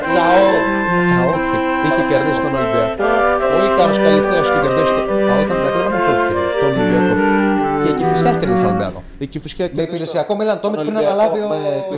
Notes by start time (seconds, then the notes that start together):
0.00 C4 E4 C5 G5
0.24 A#3
0.45 A3 A5
0.64 G3
0.87 F3 F4
1.29 C4 E4 G5
2.55 A4 E5
2.97 B3 G4 D5 F5
3.38 C4 C5 E5
3.80 G3 B4 D5
4.22 B3 D5 G5
4.44 F5
4.61 C4 C5 D#5
5.06 G3 B4 D5
5.48 C4 C5 D#5
5.69 A#3
5.89 A3 F4 F5
6.31 A#3 D5
6.53 G4 A#4
6.75 F#3 D4 A4
6.96 C5
7.15 G3 A#4
7.38 G4
7.58 D3 A4
7.78 F#4
7.92 C4
7.99 E3 B3 G4
8.20 C#4 E4
8.29 B3 D4
8.43 F#3 A#3 C#4 F#4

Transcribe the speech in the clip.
Ο Καόδ. Ο Καόδ, φίλε. είχε κερδίσει τον Ολυμπιακό. Ο Ήκαρος Καλυθέας είχε κερδίσει το- Ο Καόδ τον Ολυμπιακό δεν πάνε έχει κερδίσει. τον Ολυμπιακό. Και η Κυφυσιά έχει κερδίσει τον Ολυμπιακό. Η Κηφισιά Με κέρδισε υπηρεσιακό Μίλαν Τόμιτς πριν Ολυμπιακό αναλάβει ο με Σφερόπουλο.